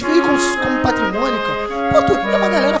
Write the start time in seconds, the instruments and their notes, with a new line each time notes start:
0.00 bassoon C#4, clarinet F4, oboe G#4, flute C#5
0.54 bassoon C4, clarinet D#4, flute D#5
0.85 oboe A#4
1.10 bassoon G#3, clarinet G#4, oboe C5
1.68 bassoon C#4, oboe C#5, flute F5
2.21 bassoon G3, clarinet A#4, flute D#5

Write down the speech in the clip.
veem como, como patrimônio, cara. Pô, tu, é uma galera